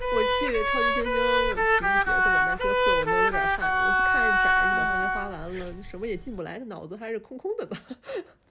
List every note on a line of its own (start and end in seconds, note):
0.00 0.51 B4
0.53 1.04 C#5
1.04 1.55 B4
1.56 1.81 A4
1.81 2.05 G4
2.05 2.55 F#4
2.59 3.06 B4
3.06 3.31 A4
3.31 3.57 G4
3.60 5.38 F#4